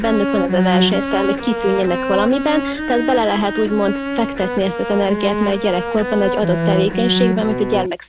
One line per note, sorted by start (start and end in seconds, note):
0.02 0.48 C#4
0.48 0.92 F#3
0.92 1.38 C#4
1.38 1.84 A#3
1.85 2.31 C4
2.31 2.76 C#4
2.76 3.22 D#4
3.23 3.45 E4
3.45 3.68 D#4
3.68 4.37 C#4
4.38 4.61 B3
4.61 5.07 A#3
5.07 5.52 G#3
5.52 5.98 A#3
6.00 6.42 B3
6.42 6.88 E3
6.93 7.39 F#3
7.39 7.85 B2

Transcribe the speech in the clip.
bennük van ez a versenyszám, hogy kitűnjenek valamiben, tehát bele lehet úgymond fektetni ezt az energiát, mert gyerekkorban egy adott tevékenységben, amit a gyermek